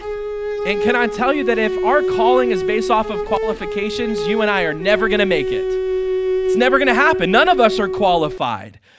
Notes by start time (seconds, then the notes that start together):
0.00 G#4
1.19 F#4
3.01 G#4
3.26 A4
3.59 G#4
4.79 F#4